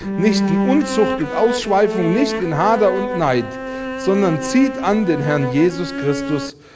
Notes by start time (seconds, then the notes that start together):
0.02 G3
0.80 C4
1.21 B3
1.63 A3
2.42 B3
3.24 C4
4.88 B3
5.69 C#4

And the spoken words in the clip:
nicht in Unzucht und Ausschweifung, nicht in Hader und Neid, sondern zieht an den Herrn Jesus Christus